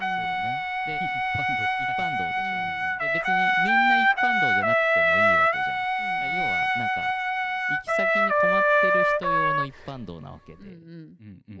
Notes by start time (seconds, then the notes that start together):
0.00 F#5
2.99 E5
3.24 F#5
3.68 G5
4.16 F#5
4.62 E5
5.52 F#5
7.87 E5
8.29 D5
9.22 C#5